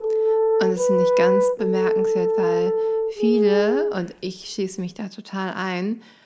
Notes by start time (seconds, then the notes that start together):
0.00 A4
0.76 B4
1.58 A4
3.16 G#4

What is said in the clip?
Und das finde ich ganz bemerkenswert, weil viele, und ich schieße mich da total ein,